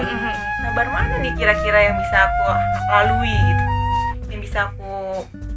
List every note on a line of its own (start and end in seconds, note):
0.00 1.36 G#5
1.36 1.82 D#5
1.86 2.78 F5
2.78 3.22 F#5
3.22 3.67 G#5
3.67 4.13 A#5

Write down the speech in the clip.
Mm-mm. sabar mana nih kira-kira yang bisa aku lalui gitu? Yang bisa aku